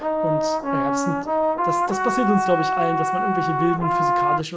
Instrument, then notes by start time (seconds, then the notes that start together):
trombone
0.00 D#4
0.62 C#4
1.25 D#4
1.57 F4
1.89 F#4
3.81 F4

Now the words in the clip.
Und äh, ja, das sind, das, das passiert uns, glaube ich, allen, dass man irgendwelche wilden physikalischen